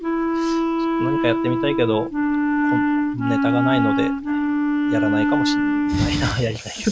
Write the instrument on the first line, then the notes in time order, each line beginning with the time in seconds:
clarinet
0.00 E4
2.10 D4
3.15 C#4
4.22 D4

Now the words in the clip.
ちょっと何かやってみたいけど、こんネタがないので、やらないかもしれないな、 やりたいけど。